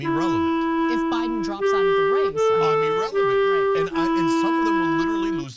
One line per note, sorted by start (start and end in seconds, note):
0.01 1.57 E4
1.58 2.32 G4
2.32 3.10 A4
3.11 3.89 G4
3.90 5.44 E4